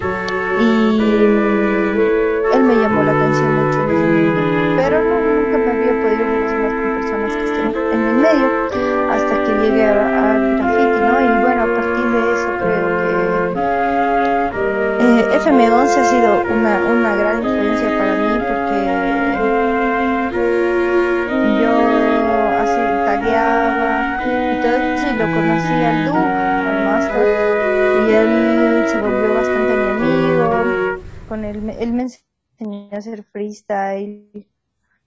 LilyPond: <<
  \new Staff \with { instrumentName = "flute" } { \time 4/4 \tempo 4 = 62 cis''4 d''4 cis''4 b'4~ | b'4 a'2. | c''4 d''4 e''4 f''4 | cis''4 c''4 f''4 dis''4 |
f''4 cis''4 dis''4 f''4~ | f''4 cis''4 dis''4 f''4 | fis''2 gis''4 fis''8 e''8 | dis''4 e''4 dis''4 cis''4 | }
  \new Staff \with { instrumentName = "trumpet" } { \time 4/4 a'4 b'4. a'4. | gis'4 e'2. | a'4 g'2 f'4~ | f'2 gis'4 ais'4 |
c''4 ais'4 gis'4. ais'8 | c''4 ais'4. gis'4. | ais'4 b'2 ais'4 | b'4. ais'8 b'4. ais'8 | }
  \new Staff \with { instrumentName = "viola" } { \time 4/4 fis'4 e'4. fis'16 g'16 fis'4 | e'8 d'8 c'2~ c'8 d'8 | e'4 d'4 c'2 | ais4 a4 cis'4 ais4 |
f'2 dis'4 cis'4 | c'4 f'4 dis'4 cis'4~ | cis'4 dis'4 e'8 dis'8 cis'4 | gis'8 fis'8 e'4 fis'4 g'8 fis'8 | }
  \new Staff \with { instrumentName = "tuba" } { \time 4/4 fis4 gis4 a4 d4 | e4 a2.~ | a4 b4 c'4 a4 | ais4 f4 cis'4 g4 |
a4 ais4 c'4 cis'4 | a4 ais4 c'4 cis'4 | ais4 b4 e4 fis4 | gis4 cis'4 b4 e8 fis8 | }
>>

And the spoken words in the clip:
y mm, él me llamó la atención mucho en ese mundo, pero no, nunca me había podido relacionar con personas que estén en el medio hasta que llegué al graffiti, ¿no? Y bueno, a partir de eso creo que eh, FM11 ha sido una, una gran influencia para mí porque yo así tagueaba y todo eso y lo conocí al Doug, al Master, y él se volvió bastante mi amigo, con él, él me enseñó a hacer freestyle